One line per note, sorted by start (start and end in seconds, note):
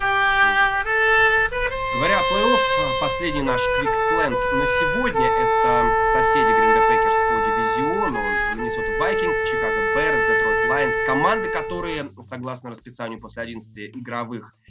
0.00 0.84 G4
0.84 1.48 A4
1.51 1.69 B4
1.69 3.41 C5
3.45 3.84 B4
3.84 4.27 A4
4.30 5.14 B4
5.14 8.12 A4
8.12 8.55 G#4
8.58 11.99 A4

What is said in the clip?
Угу. Говоря о плей-офф, последний наш Квиксленд на сегодня это соседи Green Bay Packers по дивизиону, Миннесота Vikings, Чикаго Bears, Детройт Lions, команды, которые, согласно расписанию после 11 игровых